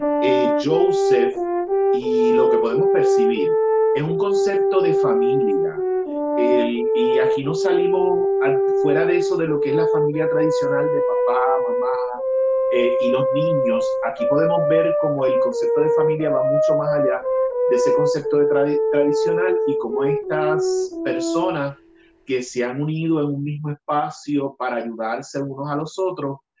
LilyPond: \new Staff \with { instrumentName = "horn" } { \time 4/4 \tempo 4 = 89 d'4 g'4 f'8 g'8 a'4 | g'4 a'4 g'2~ | g'8 fis'8 d'4 a'4 g'4~ | g'2 a'4 b'4~ |
b'2 c''2~ | c''4 d''4. c''8 ais'4 | dis''4 d''8 c''8 b'4 a'4~ | a'4. gis'8 fis'4 e'4 | }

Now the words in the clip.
eh, Joseph y lo que podemos percibir es un concepto de familia. Y aquí no salimos fuera de eso de lo que es la familia tradicional de papá, mamá eh, y los niños. Aquí podemos ver como el concepto de familia va mucho más allá de ese concepto de tradicional y como estas personas que se han unido en un mismo espacio para ayudarse unos a los otros,